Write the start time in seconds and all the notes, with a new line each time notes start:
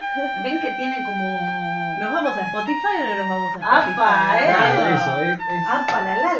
0.00 G5
2.23 G#5
2.66 A#5
3.61 G#5
4.46 G5
5.39 A5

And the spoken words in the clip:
Ven que tiene como... ¿Nos vamos a Spotify o no nos vamos a Spotify? ¡Apa, eh! Claro. eso, es, es- ¡Ah, para la